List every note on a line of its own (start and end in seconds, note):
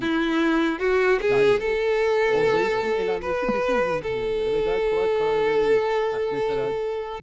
0.00 0.79 E4
0.79 1.19 F#4
1.21 1.60 G#4
1.60 3.20 A4
3.21 4.01 B4
4.02 7.20 A4